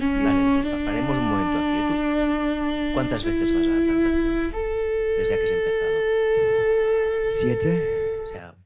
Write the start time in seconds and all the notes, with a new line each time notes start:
0.00 C#4
0.63 D4
3.23 E4
4.52 A4